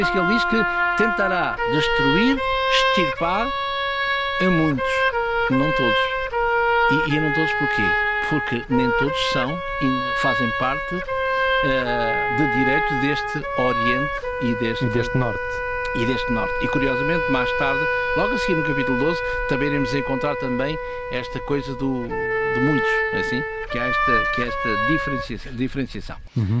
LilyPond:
\new Staff \with { instrumentName = "oboe" } { \time 4/4 \tempo 4 = 76 f'2 ais'4 c''4 | cis''2 c''8 ais'8 c''4 | ais'4 gis'2 ais'8 c''8 | cis''2 c''4 gis'4~ |
gis'4 cis''4 b'2~ | b'1~ | b'1 | a'2 d''4 cis''4 | }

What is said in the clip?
isso que ele diz que tentará destruir, extirpar a muitos, não todos. E, e não todos porquê? Porque nem todos são e fazem parte uh, de direito deste Oriente e deste, e deste Norte e deste norte. E curiosamente, mais tarde, logo a seguir no capítulo 12, também iremos encontrar também esta coisa do, de muitos, é assim? Que há esta, que há esta diferenciação. diferenciação. Uhum.